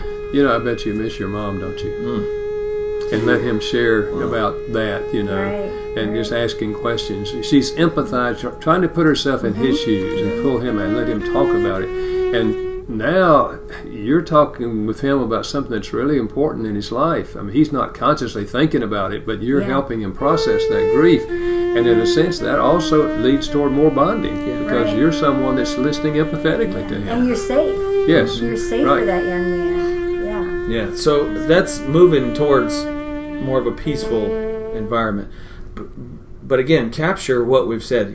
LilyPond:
\new Staff \with { instrumentName = "viola" } { \time 4/4 \tempo 4 = 55 gis'1~ | gis'1~ | gis'8. ais'4 dis'8 f'8 fis'4 gis'16~ | gis'1~ |
gis'2~ gis'8 a'4 f'8~ | f'8 dis'4 d'2~ d'8~ | d'4 g'4 f'2~ | f'8 dis'8 d'2 a4 | }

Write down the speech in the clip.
you know, I bet you miss your mom, don't you? And let him share about that, you know, Right, and just asking questions. She's empathized, trying to put herself in his Mm-hmm. shoes and pull him and let him talk about it. And now you're talking with him about something that's really important in his life. I mean, he's not consciously thinking about it, but you're Yeah. helping him process that grief. And in a sense, that also leads toward more bonding Yeah. because Right. you're someone that's listening empathetically Yeah. to him. And you're safe. yes, You're safe right. for that young man. Yeah. Yeah, so that's moving towards more of a peaceful environment. B- But again, capture what we've said.